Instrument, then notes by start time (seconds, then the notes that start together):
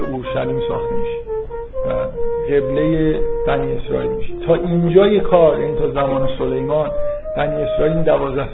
horn
0.00 C#5
0.23 C5
0.42 A#4
1.26 A4
1.49 A#4
1.73 C5
2.14 A#4
2.57 C5
2.98 A#4
3.84 A4
4.28 F4
5.11 A#4
5.97 C5
6.37 A#4
6.82 D5
7.22 D#5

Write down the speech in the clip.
اورشلیم ساخته میشه و قبله بنی اسرائیل میشه. تا اینجای کار یعنی تا زمان سلیمان بنی اسرائیل دوازده